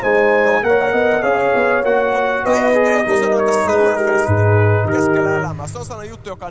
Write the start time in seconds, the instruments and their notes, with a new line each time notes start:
0.00 tuba G#3, trombone D#4, horn C5, trumpet G#5
0.62 tuba A#3, trombone A#4, horn C#5, trumpet F#5
0.92 tuba B3, horn D#5
1.22 tuba C#4, trombone G#4, horn C#5, trumpet F5
1.54 tuba B3
1.83 tuba A#3, trombone F#4, trumpet F#5
2.43 tuba B3, horn B4, trumpet D#5
2.73 trombone G#4
3.04 tuba G3, trombone D#4, horn A#4
3.38 trumpet C#5
3.65 tuba G#3, horn G#4, trumpet B4
3.96 horn G4, trumpet A#4
4.25 tuba G#2, horn G#4, trumpet B4
4.84 tuba D#3, horn G4, trumpet A#4